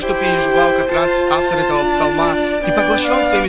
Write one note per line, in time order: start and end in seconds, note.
0.00 0.88 E4
0.00 0.87 G4
0.00 1.74 C5
0.00 0.87 G5
0.87 2.61 F4
0.87 1.74 F4
0.87 2.61 A5
1.74 2.61 D4
1.74 3.47 D5
2.61 3.47 B3
2.61 3.47 D4
2.61 3.03 G5
3.03 3.47 F5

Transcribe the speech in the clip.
что переживал как раз автор этого псалма. Ты поглощен своими